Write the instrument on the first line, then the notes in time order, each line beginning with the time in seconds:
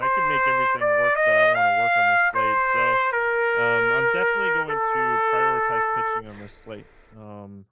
trumpet
0.00 C5
0.80 D5
1.15 D#5
1.54 F5
2.34 C5
3.12 A#4
4.68 A4